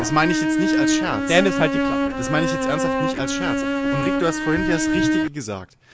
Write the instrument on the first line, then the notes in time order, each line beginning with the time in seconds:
cello
0.00 D#4
1.09 C#4
2.11 C4
3.17 C#4
4.22 D#4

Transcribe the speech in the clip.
Das meine ich jetzt nicht als Scherz. Dennis, halt die Klappe. Das meine ich jetzt ernsthaft nicht als Scherz. Und Rick, du hast vorhin ja das Richtige gesagt.